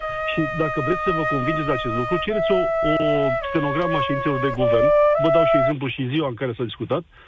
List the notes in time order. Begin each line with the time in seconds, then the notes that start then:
0.00 D#5
2.29 E5
3.41 C#5
4.58 D5
5.14 E5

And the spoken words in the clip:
și dacă vreți să vă convingeți de acest lucru, cereți o, o stenogramă a ședințelor de guvern. Vă dau și exemplu și ziua în care s-a discutat